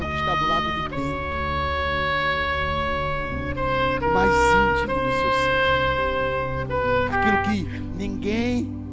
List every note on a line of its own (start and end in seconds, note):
0.00 0.89 D#5
0.91 3.56 C#5
3.56 4.00 C5
4.01 4.87 A#4
4.87 6.65 C5
6.69 7.11 B4
7.11 7.55 G4